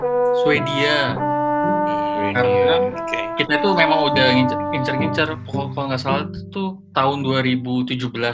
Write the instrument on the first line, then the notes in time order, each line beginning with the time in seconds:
trombone
0.00 B3
0.56 E4
1.18 D4
2.34 B3
2.92 E4
3.48 D4